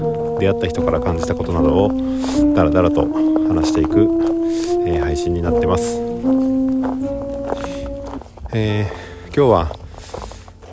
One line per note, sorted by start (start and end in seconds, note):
0.00 0.76 A#3
0.76 1.54 B3
1.57 2.33 C4
2.33 3.10 D4
3.10 3.88 D#4
3.90 4.66 E4
4.66 5.44 F4
5.46 6.23 A#3
6.23 7.00 C4
7.00 8.17 C#4